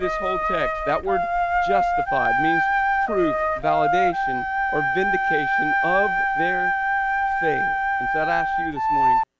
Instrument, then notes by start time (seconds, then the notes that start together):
flute
0.00 D#5
1.05 F5
2.05 G5
3.07 D#5
3.62 F5
4.12 G5
8.74 A5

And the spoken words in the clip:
this whole text. That word justified means proof, validation, or vindication of their faith. And so I'd ask you this morning